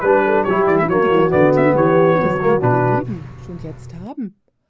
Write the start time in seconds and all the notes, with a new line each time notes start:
0.00 G3 D4 B4
0.25 A4
0.43 F#3 E4 G4 C#5
0.66 E3 D5
0.77 E5
0.85 F#3 A#3 F#4 C#5
1.10 E3
1.30 D3 B3 D5
1.56 E5
1.75 E3 G4 C#5
2.20 F#3 F#4
2.41 A#3
2.60 B2 D4 B4